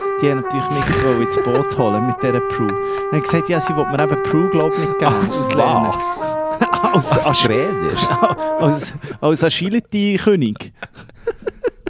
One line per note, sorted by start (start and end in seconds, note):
0.00 0.44 G4
0.44 0.88 F#4
0.89 1.76 G4
1.76 2.18 F#4
2.18 3.50 G4
3.53 3.97 F#4
3.97 5.28 G4
5.28 5.72 C4
5.72 6.16 F4
6.19 6.60 D#4
6.60 7.04 F4
7.05 7.27 D#4
7.27 7.49 F4
7.49 7.93 G4
7.94 8.36 F4
8.36 8.80 D#4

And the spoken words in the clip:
Die haben natürlich mich ins Boot holen mit dieser Prue. Dann habe ich gesagt, ja, sie wollte mir eben Prue, glaube ich, nicht geben. auslehnen. was? als, Als als, Trainer? als, als Agility-König.